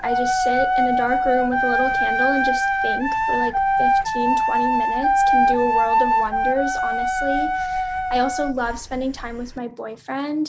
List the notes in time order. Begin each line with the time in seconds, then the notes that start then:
0.00 F#5
1.50 G5
2.99 A5
3.52 G5
4.04 A5
5.02 G5
5.53 A5
6.30 G5
6.55 F#5